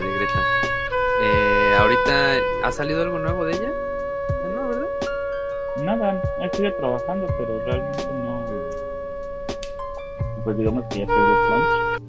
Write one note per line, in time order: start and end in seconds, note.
0.00 0.91 C#5
0.91 2.75 B4
2.75 11.06 C#5
11.07 11.98 A#4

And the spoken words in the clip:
de Greta. Eh, ahorita, ¿ha salido algo nuevo de ella? Eh, no, ¿verdad? Nada, él sigue trabajando, pero realmente no. Pues digamos que ya perdió punch.